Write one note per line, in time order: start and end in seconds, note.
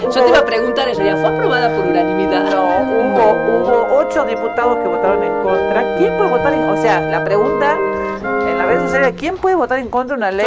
0.00 0.93 A#3
0.00 0.93 F4
0.00 2.73 A#4
0.00 0.95 D5
0.93 1.84 D#3
0.93 4.57 D#4
0.93 3.67 G5
1.84 2.27 D#4
2.27 2.73 D4
2.74 3.21 C4
2.74 4.55 C5
3.21 3.65 A#3
3.65 4.54 G#3
3.65 5.46 F5
4.54 4.99 A#3
4.54 5.47 D4
4.54 8.18 A#4
5.02 5.47 G#3
5.46 5.94 G3
5.46 8.20 D#4
5.46 7.28 G5
5.94 6.39 F3
6.40 7.30 D#3
7.30 7.75 G#3
7.30 8.21 C5
7.75 8.20 G3
8.20 8.66 G#3
8.20 9.12 C4
8.20 9.11 G#4
8.20 9.13 F5
8.69 9.14 F3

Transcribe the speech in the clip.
Yo Hubo- te iba a preguntar en realidad, ¿fue aprobada por unanimidad? No, hubo, No. hubo ocho diputados que votaron en contra. ¿Quién puede votar en, o sea, la pregunta en las redes sociales, ¿quién puede votar en contra de una ley?